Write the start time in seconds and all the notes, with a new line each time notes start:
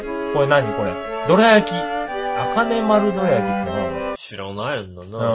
0.00 C#4 E4 G#4 C#5
0.52 G#4 C#5 E5
1.04 A3 A4
1.56 D4 D5 F5
2.06 B3 G4 G5
2.61 C4 E5
2.90 C5
3.15 G3 F5
3.40 B4
3.64 C4 C5 E5
3.93 B4 D5